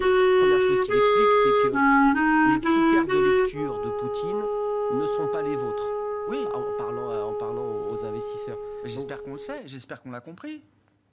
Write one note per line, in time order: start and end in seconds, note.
0.00 0.87 F#4
0.88 1.72 G#4
1.72 2.14 C#4
2.14 2.57 D#4
2.62 3.06 E4
3.06 3.48 F#4
3.48 9.57 G#4